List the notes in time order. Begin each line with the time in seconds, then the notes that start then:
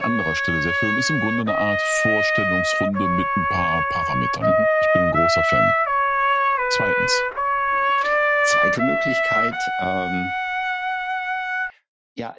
0.00 C#5
1.46 D#5
2.94 C#5
4.41 D#5
5.13 E5
5.85 C#5
6.57 B4
7.35 C#5
8.03 D5
8.78 E5
9.52 F#5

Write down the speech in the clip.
anderer Stelle sehr viel. Und ist im Grunde eine Art Vorstellungsrunde mit ein paar Parametern. Mhm. Ich bin ein großer Fan. Zweitens. Zweite Möglichkeit, ähm, ja,